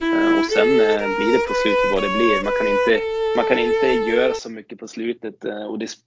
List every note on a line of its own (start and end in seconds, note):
0.00 0.49 E4
0.49 0.98 A4
0.98 1.46 A#4
1.46 1.95 B4
1.96 2.43 C#5
2.43 2.91 B4
2.93 4.39 A4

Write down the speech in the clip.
Ehm, och sen eh, blir det på slutet vad det blir. Man kan inte man kan inte göra så mycket på slutet eh, och det,